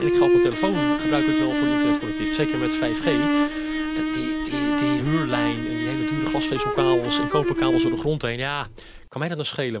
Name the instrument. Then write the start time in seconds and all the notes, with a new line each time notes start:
viola
0.00 F4
0.52 D#4
0.73 D4
0.98 D#4
1.49 D4
2.00 D#4
3.02 D4
3.49 D#4
4.50 D4
5.06 D#4
5.29 D4
5.56 D#4
6.55 G#4
6.76 F4
7.05 D4
7.30 G4
7.43 F4
7.55 E4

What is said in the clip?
En ik ga op mijn telefoon gebruik ik wel voor die internetconnectiviteit. Zeker met 5G. Dat- Die, die, die huurlijn en die hele dure glasvezelkabels en koperkabels door de grond heen. Ja, kan mij dat nou schelen?